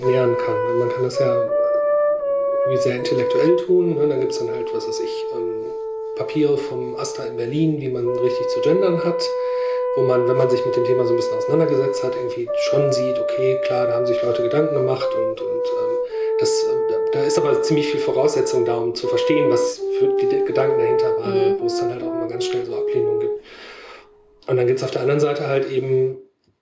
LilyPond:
\new Staff \with { instrumentName = "horn" } { \time 4/4 \tempo 4 = 82 b'4. cis''8 d''4 cis''4 | b'4 a'2.~ | a'2. b'4~ | b'1~ |
b'4 d''2.~ | d''8 c''8 b'4 a'2~ | a'2 b'4 g'4 | a'4 g'8 f'8 e'8 fis'8 gis'4 | }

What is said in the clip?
nähern kann. Man kann das ja irgendwie sehr intellektuell tun. Ne? Da gibt's dann halt, was weiß ich, ähm, Papiere vom Asta in Berlin, wie man richtig zu gendern hat, wo man, wenn man sich mit dem Thema so ein bisschen auseinandergesetzt hat, irgendwie schon sieht, okay, klar, da haben sich Leute Gedanken gemacht und, und ähm, das, äh, da, da ist aber ziemlich viel Voraussetzung da, um zu verstehen, was für die Gedanken dahinter waren, mhm. wo es dann halt auch immer ganz schnell so Ablehnung gibt. Und dann gibt's auf der anderen Seite halt eben,